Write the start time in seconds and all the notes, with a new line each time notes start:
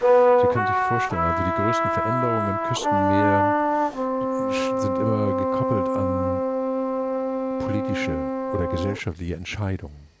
0.01 B3
0.55 F#4
1.12 E4
2.83 D4
3.93 C4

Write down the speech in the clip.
Sie können sich vorstellen, also die größten Veränderungen im Küstenmeer sind immer gekoppelt an politische oder gesellschaftliche Entscheidungen.